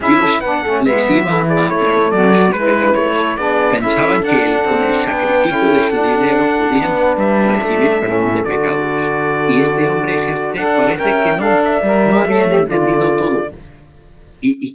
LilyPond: <<
  \new Staff \with { instrumentName = "trumpet" } { \time 4/4 \tempo 4 = 142 e''4 fis''4 e''4. d''8 | cis''4 d''4 b'4 cis''4 | d''4 e''4 fis''2 | g''2 fis''2~ |
fis''4 e''2. | d''1~ | d''4 fis''4 g''4 f''8 e''8~ | e''2 d''2 | }
  \new Staff \with { instrumentName = "horn" } { \time 4/4 gis'8 a'8 b'8 a'8 b'4 a'8 gis'8 | a'2 b'4. a'8 | gis'4 a'2. | b'4 a'2. |
b'2 a'2~ | a'1~ | a'4 d''4 e''4 d''4~ | d''4 cis''4 a'2 | }
  \new Staff \with { instrumentName = "saxophone" } { \time 4/4 e'4 d'8 cis'8 b4 e'4~ | e'4 fis'4 e'2 | d'4 e'4 d'2~ | d'4 e'4 d'2~ |
d'2. cis'4 | fis'1~ | fis'4 a'4 ais'4 a'4 | ais'4 a'8 g'8 f'2 | }
  \new Staff \with { instrumentName = "cello" } { \time 4/4 cis'4 b8 a8 gis8 fis8 e4 | a4 fis4 gis4 a4 | b4 cis'4 d'4 c'4 | b4 cis'4 d'2 |
b4 g4 a4 a,4 | d1~ | d4 d'4 cis'4 d'4 | g4 a4 d2 | }
>>